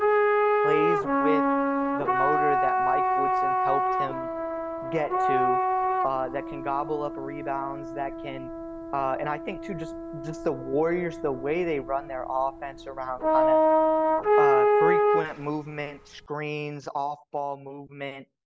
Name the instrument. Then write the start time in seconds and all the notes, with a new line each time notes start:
trombone
0.00 G#4
1.02 C#4
2.06 F#4
4.08 E4
5.09 F#4
6.07 E4
13.21 D#4
14.23 G#4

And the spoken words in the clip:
plays with the motor that Mike Woodson helped him get to, uh, that can gobble up rebounds, that can uh, and I think too, just just the Warriors, the way they run their offense around kind of uh, frequent movement, screens, off ball movement,